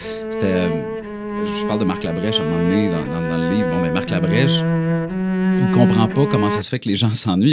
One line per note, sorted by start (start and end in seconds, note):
0.02 1.03 A3
1.03 2.03 G#3
2.03 3.05 A3
3.06 4.07 B3
4.07 5.08 E3
5.08 6.10 F#3
6.12 6.61 G#3